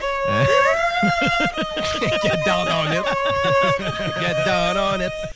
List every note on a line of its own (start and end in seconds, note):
0.00 0.76 C#5
0.76 1.52 F5
1.53 3.03 D#5
3.03 3.79 C#5
3.81 5.32 D#5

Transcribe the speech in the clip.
Euh, Get down on it.